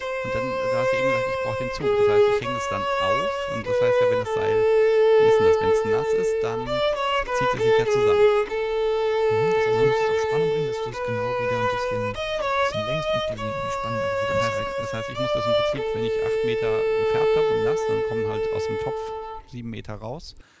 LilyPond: \new Staff \with { instrumentName = "violin" } { \time 4/4 \tempo 4 = 99 c''2. gis'4 | cis''2 b'4 a'4~ | a'2. d''8 cis''8 | b'8 a'8 gis'4 a'2~ |
a'2 b'2 | dis''8 cis''8 dis''4 cis''2~ | cis''4 d''4 a'2~ | a'1 | }